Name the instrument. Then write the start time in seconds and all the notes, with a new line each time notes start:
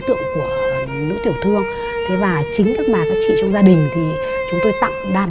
violin
0.00 C5
0.86 A#4
2.63 A4
3.50 C5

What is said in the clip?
tượng của nữ tiểu thương. Thế và chính các bà, các chị trong gia đình thì chúng tôi tặng đan